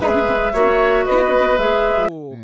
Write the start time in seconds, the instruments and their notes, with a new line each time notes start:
0.00 bassoon G#3, clarinet G#4, oboe B4, flute E5
0.52 bassoon A#3, clarinet F#4, oboe C#5
1.05 bassoon B3, oboe B4, flute D#5
1.57 bassoon G#3, clarinet G#4, flute E5